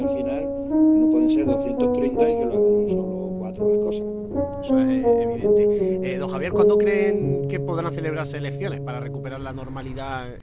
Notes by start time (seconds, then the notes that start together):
0.00 C#4
0.70 D#4
1.45 C#4
1.77 B3
2.16 A#3
2.51 G#3
2.87 F#3
3.58 G#3
4.34 C#4
4.67 C4
5.02 A#3
5.42 G#3
5.77 F#3
6.52 G#3
7.21 C#3